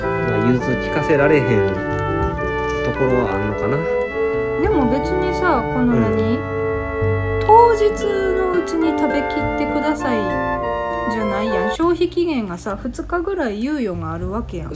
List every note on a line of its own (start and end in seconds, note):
0.00 0.57 E3
0.00 0.55 E4
0.00 0.57 G4
0.00 0.60 B4
0.57 1.17 F#3
0.57 3.81 D4
0.57 1.45 A4
0.57 1.16 D5
1.16 1.78 G3
1.16 1.75 B4
1.45 1.74 G4
1.75 2.07 D3
1.75 2.04 F#4
1.75 2.34 A4
2.04 2.37 E3
2.04 2.34 G4
2.37 2.94 F#3
2.37 2.95 A4
2.37 2.95 D5
2.94 3.52 G3
2.94 3.49 G4
2.94 3.09 B4
3.09 3.23 C5
3.25 3.51 B4
3.49 4.11 G#3
3.49 4.08 B4
3.49 4.69 E5
3.81 4.08 B3
4.08 4.70 A3
4.08 4.67 C#4
4.08 9.99 A4
4.70 4.99 D3
4.70 5.87 D4
4.70 5.88 F#5
5.00 5.29 E3
5.30 5.57 F#3
5.57 5.87 D3
5.87 8.83 A3
5.87 8.82 C#4
5.87 8.80 E5
8.80 9.99 D4
8.80 10.30 D4
8.80 9.98 F5
9.99 11.16 F4
9.99 11.18 D5
9.99 10.58 A5
10.30 10.59 C4
10.61 11.49 A#3
10.61 11.20 A#5
11.16 11.45 E4
11.16 11.76 C5
11.16 11.45 C6
11.45 11.76 A3
11.45 11.76 F#4
11.45 11.75 A5